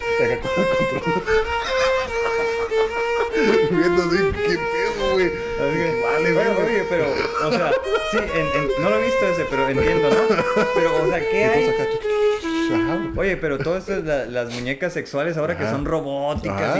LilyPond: \new Staff \with { instrumentName = "violin" } { \time 4/4 \tempo 4 = 145 ais'4 c''4. ais'8 a'8 ais'8 | c''4 ais'4. a'8 ais'4 | a'4 f'4 g'8 gis'8 ais'4 | c''8 ais'2.~ ais'8~ |
ais'2. dis''4 | cis''4 c''2 ais'8 a'8~ | a'4 b'2 a'4~ | a'4 gis'4 e'2 | }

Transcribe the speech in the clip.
y acá con el control. Viendo así, qué pedo, güey. Así que- vale, verga. oye, pero, o sea, sí, en- en- no lo he visto ese, pero entiendo, ¿no? Pero, o sea, ¿qué hay? acá, ajá. Oye, pero es la- las muñecas sexuales ahora que son robóticas Ajá.